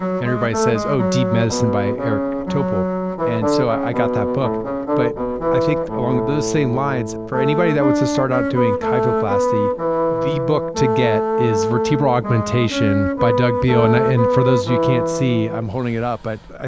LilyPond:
\new Staff \with { instrumentName = "bassoon" } { \time 4/4 \tempo 4 = 123 fis8 gis8 a8 gis8 fis4 b,4 | cis4 fis4. e8 d8 cis8 | b,4 a,8 cis8 d8 b,8 e4 | a,2. a4 |
d'4 cis'8 b8 a4 b4 | e2 a2~ | a4 gis4 cis'4 b4 | a4 b4 e2 | }